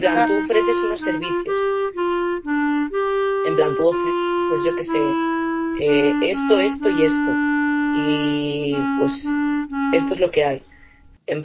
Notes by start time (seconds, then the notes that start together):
0.00 D#4
0.49 F4
0.98 D#4
1.19 F4
1.45 G4
1.93 F4
2.42 D4
2.90 G4
3.88 F4
4.84 E4
5.83 D4
6.29 C#4
6.77 D4
8.68 C#4
9.22 D4
9.67 C#4